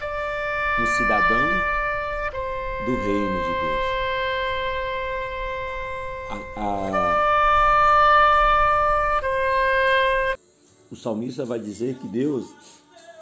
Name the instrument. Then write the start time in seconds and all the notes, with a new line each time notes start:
oboe
0.00 D5
2.32 C5
6.92 D5
9.22 C5